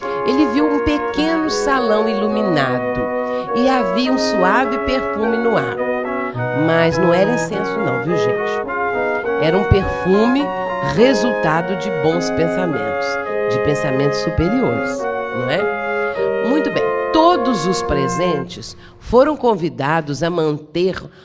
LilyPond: <<
  \new Staff \with { instrumentName = "trumpet" } { \time 4/4 \tempo 4 = 104 cis''1 | dis''2 cis''4 dis''4 | e''4 fis''4 dis''8 e''8 fis''4 | gis''4 fis''8 f''8 dis''4 f''4 |
fis''4 gis''4 ais''4 gis''4 | fis''2 f''4 dis''4~ | dis''4 f''4 fis''4 f''4 | dis''2 cis''4 c''4 | }
  \new Staff \with { instrumentName = "horn" } { \time 4/4 gis'4 ais'4. b'8 cis''4~ | cis''8 b'4. cis''4 gis'4~ | gis'4 fis'2 b'4~ | b'4 ais'4 b'8 ais'8 gis'4 |
ais'4 b'8 cis''4. c''4 | cis''4 dis''4 cis''4 c''4~ | c''4 cis''4. c''8 cis''4~ | cis''4 c''4. ais'4 a'8 | }
  \new Staff \with { instrumentName = "trombone" } { \time 4/4 f'2 fis'2~ | fis'2~ fis'8 e'8 dis'4 | cis'2 b8 cis'8 dis'4 | e'8 dis'8 cis'4 gis'8 fis'8 f'8 dis'8 |
cis'8 fis'4 f'8 fis'8 f'8 dis'4 | ais'4 gis'2.~ | gis'2 fis'4 gis'4 | ais'4 f'2. | }
  \new Staff \with { instrumentName = "tuba" } { \time 4/4 cis'4 ais4 fis8 gis8 ais4 | b2 ais4 c'4 | cis'4 ais4 b4 b,4 | e4 fis4 gis4 cis'8 b8 |
ais4 cis'4 fis4 gis4 | ais4 c'4 cis'4 gis4~ | gis4 cis'8 c'8 ais4 gis4 | g4 a4 ais4 f4 | }
>>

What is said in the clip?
Ele viu um pequeno salão iluminado e havia um suave perfume no ar. Mas não era incenso, não, viu, gente? Era um perfume resultado de bons pensamentos de pensamentos superiores, não é? Muito bem, todos os presentes foram convidados a manter